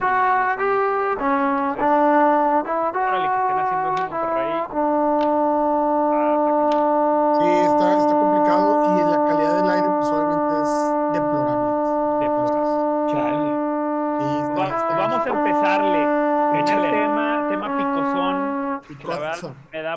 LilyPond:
\new Staff \with { instrumentName = "trombone" } { \time 4/4 \tempo 4 = 102 fis'4 g'4 cis'4 d'4~ | d'8 e'8 fis'2 e'4 | d'1~ | d'1~ |
d'1~ | d'1~ | d'4 e'4 d'2~ | d'2 cis'2 | }